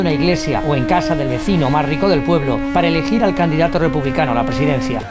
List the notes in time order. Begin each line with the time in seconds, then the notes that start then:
0.00 C#4
0.28 D#4
1.44 C#4
3.82 C4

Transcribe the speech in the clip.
una iglesia o en casa del vecino más rico del pueblo para elegir al candidato republicano a la presidencia.